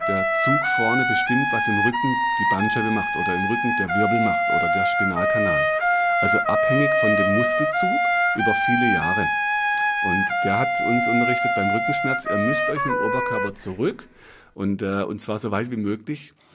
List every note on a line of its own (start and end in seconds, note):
0.00 0.62 E5
0.62 1.26 F#5
1.26 1.91 G#5
1.92 2.57 A#5
2.58 3.87 G#5
3.87 5.15 F5
5.15 5.80 D#5
5.80 6.45 F5
6.45 7.72 D#5
7.72 8.37 F5
8.38 9.01 G5
9.01 10.29 G#5
10.29 12.23 F5
12.25 12.73 D#5
12.75 12.88 C#5
12.88 13.53 B4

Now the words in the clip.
Der Zug vorne bestimmt, was im Rücken die Bandscheibe macht oder im Rücken der Wirbel macht oder der Spinalkanal. Also abhängig von dem Muskelzug über viele Jahre. Und der hat uns unterrichtet beim Rückenschmerz, ihr müsst euch mit dem Oberkörper zurück und, äh, und zwar so weit wie möglich.